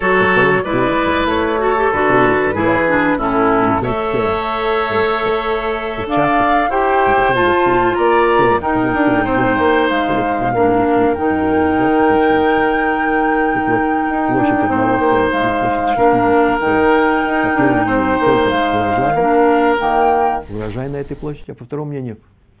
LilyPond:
<<
  \new Staff \with { instrumentName = "flute" } { \time 4/4 \tempo 4 = 94 cis''4 d''4 cis''4 b'4~ | b'4 a'4 e''2~ | e''4. f''4 g''4 a''8~ | a''8 ais''4 g''2 f''8~ |
f''4. g''2~ g''8~ | g''1 | f''2 g''2~ | g''4 f''2 g''4 | }
  \new Staff \with { instrumentName = "oboe" } { \time 4/4 a'4 b'4. a'4. | gis'4 e'4 cis''2~ | cis''4. d''4 c''4.~ | c''8 d''4 ais'4 c''4.~ |
c''8 ais'2.~ ais'8~ | ais'2. c''4~ | c''4 ais'2. | c''2 ais'2 | }
  \new Staff \with { instrumentName = "clarinet" } { \time 4/4 fis'4 e'4. fis'16 g'16 fis'4 | e'8 d'8 cis'4 a'2~ | a'2~ a'8 g'4 f'8~ | f'4. dis'2~ dis'8~ |
dis'8 d'4 dis'2~ dis'8~ | dis'1~ | dis'4 d'4 dis'2~ | dis'2 d'4 ais4 | }
  \new Staff \with { instrumentName = "bassoon" } { \time 4/4 fis4 gis4 a4 d4 | e4 a,4 a2~ | a4. d'4 e'4 f'8~ | f'8 ais4 dis'8 d'8 c'8 ais8 gis8~ |
gis8 ais4 dis2~ dis8~ | dis2 dis'8 d'8 c'8 ais8 | gis4 ais4 dis4 dis'8 d'8 | c'8 ais8 gis4 ais4 dis4 | }
>>